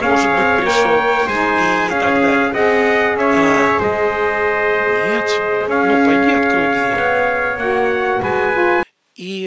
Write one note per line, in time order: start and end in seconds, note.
0.00 0.32 C#4
0.00 0.63 G#4
0.00 1.26 C#5
0.00 0.64 F5
0.32 0.63 C4
0.63 1.27 A#3
0.63 1.26 A#4
0.63 1.28 G5
1.27 1.89 G#3
1.27 1.90 D#4
1.27 1.88 C5
1.27 1.89 G#5
1.88 2.52 C#4
1.88 2.51 C#4
1.88 2.51 G#4
1.88 2.53 F5
2.51 3.15 C4
2.51 7.56 G#4
2.51 3.16 D#5
2.51 3.17 F#5
3.15 3.78 C#4
3.15 3.79 C#5
3.15 3.80 E5
3.79 5.66 G#3
3.79 5.68 C5
3.79 5.69 D#5
5.66 6.93 C#4
5.66 8.21 C#5
5.66 7.58 F5
6.96 7.57 B3
7.57 8.21 A#3
7.57 8.52 F#4
7.57 8.21 F#5
8.22 8.83 G#3
8.22 8.83 B4
8.22 8.83 G#5
8.52 8.83 F4